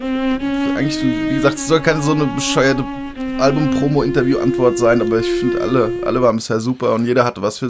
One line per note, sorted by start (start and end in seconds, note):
0.00 0.39 C4
0.39 0.78 C#4
0.78 1.56 D#4
1.56 3.14 C#4
3.16 3.95 C4
3.97 6.30 F4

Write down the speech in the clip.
eigentlich, wie gesagt, es soll keine so eine bescheuerte Album-Promo-Interview-Antwort sein, aber ich finde alle, alle waren bisher super und jeder hatte was für